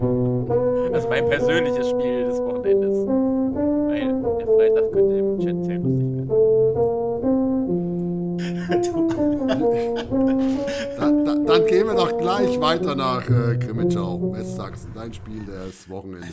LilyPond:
\new Staff \with { instrumentName = "tuba" } { \time 4/4 \tempo 4 = 131 b,4 b4 ais4 b4~ | b4.~ b16 g4 c'4 d'16~ | d'8. c'8 ais8 a4 g4 f16~ | f8. c4 a4 ais4 c'16~ |
c'8. f2~ f16 f'8 e'8 | d'8 c'8 ais4 c'4 cis'4 | d'4 a4 ais4 b4 | fis4 b,4 f4 fis4 | }